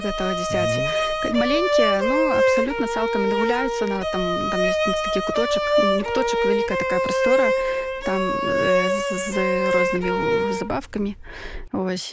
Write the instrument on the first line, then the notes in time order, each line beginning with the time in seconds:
violin
0.00 D#5
1.34 D5
2.00 C5
2.68 A#4
4.01 D#5
5.34 D5
6.04 A#4
6.68 C5
8.01 C#5
9.32 C5
10.01 A#4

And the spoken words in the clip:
гэтага дзіцяці mm -hmm. маленькія ну абсалютна цалкам гуляюцца нават там там есть такі куточак не куточак вялікая такая прастора там з, з рознымі забавкамі ось.